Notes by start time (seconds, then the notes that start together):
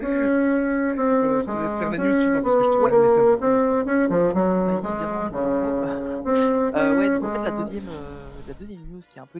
0.00 C#4
0.96 C4
1.46 G#3
1.96 C#4
2.43 B3
2.89 A#3
3.40 C4
3.85 C#4
4.09 F3
4.33 F#3
4.82 G#3
5.31 C#3
6.24 C4
6.75 C#4
7.20 G#3